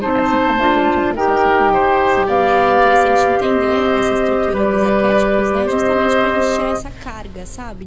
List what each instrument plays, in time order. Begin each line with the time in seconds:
0.00 bassoon C4, clarinet D#4, oboe C5, flute A5
0.58 bassoon D4, clarinet F4
1.15 bassoon D#4, clarinet G4, oboe A#4, flute G5
1.73 oboe C5
2.26 bassoon B3, oboe D5, flute F5
3.39 bassoon C4, oboe C5, flute D#5
4.52 bassoon G3, oboe B4, flute D5
5.66 bassoon C4, oboe C5, flute D#5